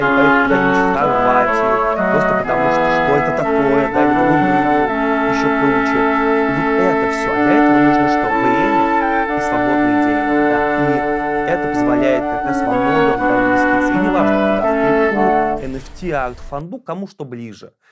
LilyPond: <<
  \new Staff \with { instrumentName = "flute" } { \time 4/4 \tempo 4 = 123 gis'4 a'4 b'4 cis''4 | dis''4 e''2. | fis''2 e''2~ | e''2. fis''4~ |
fis''4 a''4. g''8 fis''4~ | fis''1~ | fis''8 e''8 fis''2.~ | fis''4 e''2 fis''4 | }
  \new Staff \with { instrumentName = "oboe" } { \time 4/4 f'4 fis'4 e'2 | fis'4 gis'2 a'4~ | a'1~ | a'1~ |
a'1~ | a'1~ | a'2 cis''4 fis'4~ | fis'4 b'4 a'2 | }
  \new Staff \with { instrumentName = "clarinet" } { \time 4/4 cis'2 b4 a4~ | a4 b2 cis'4 | d'2 cis'2~ | cis'2. d'4~ |
d'4 e'2 d'4~ | d'1~ | d'2 cis'4 d'4~ | d'2 cis'4 a4 | }
  \new Staff \with { instrumentName = "bassoon" } { \time 4/4 cis4 fis4 gis4 a4 | fis4 e2 a4 | d8 e8 fis8 d8 a2~ | a2. d'4~ |
d'4 cis'2 d'4~ | d'4 d2. | d'4. cis'8 b8 ais8 b4~ | b8 fis8 g4 a4 d4 | }
>>